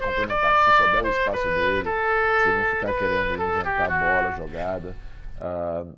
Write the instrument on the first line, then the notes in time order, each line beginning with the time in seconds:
oboe
0.00 C5
0.28 D5
1.03 C5
1.32 B4
1.84 A4
2.86 B4
3.38 A4
3.64 G4
3.88 F#4